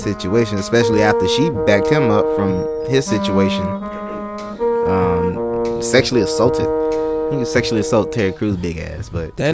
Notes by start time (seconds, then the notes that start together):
0.00 G#3
0.78 A#3
1.52 D#3
3.05 G3
3.79 G#3
4.58 A#3
5.32 A#2
6.09 D#3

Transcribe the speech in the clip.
situation, especially after she backed him up from his situation. Um, sexually assaulted. I think he sexually assaulted Terry Crews' big ass, but That